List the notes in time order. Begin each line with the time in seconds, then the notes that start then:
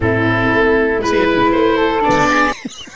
0.00 A2 C4 E4 A4
0.53 A3
1.01 G#3 E4 B4
1.51 A3 C5
1.76 A4
2.00 B3 D4 D5
2.30 G#4